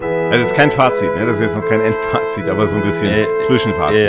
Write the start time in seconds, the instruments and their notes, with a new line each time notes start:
0.00 tuba E3, trombone B3, horn G#4, trumpet E5
0.40 tuba F#3, horn A4
0.80 tuba G#3, trombone E4, trumpet B4, horn B4
1.19 tuba E3, horn G#4
1.59 tuba A3, horn A4, trumpet C5
2.38 tuba E3, horn G#4, trumpet B4
3.19 tuba A3, horn A4, trumpet C5